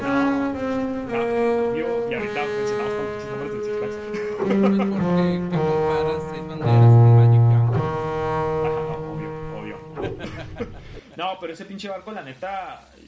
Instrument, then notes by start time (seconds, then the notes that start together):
double bass
0.00 C#4
0.54 C4
1.07 A#3
2.18 G#3
4.43 G3
4.98 F3
5.54 D#3
6.63 A#2
7.75 D#3